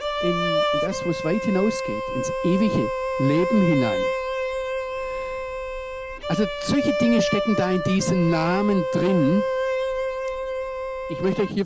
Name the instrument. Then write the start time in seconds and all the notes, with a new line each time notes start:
violin
0.00 D5
0.90 C5
6.22 D5
7.99 C5